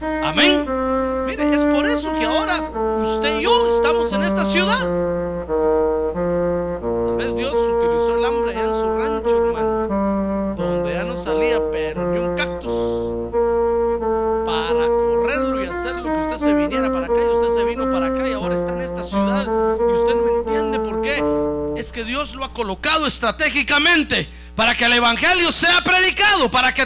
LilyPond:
\new Staff \with { instrumentName = "bassoon" } { \time 4/4 \tempo 4 = 88 dis'8 d'8 c'4 d'4 dis'4 | a4 ais4 g4 f4 | dis4 f4 ais,4 ais4~ | ais8 a4 ais8 a8 g4 f8~ |
f8 dis4 f4 ais,4 ais8~ | ais8 a4 ais4 c'8 f'8 dis'8 | d'8 c'8 ais4 c'4 f4 | g8 a8 ais4 a4 d4 | }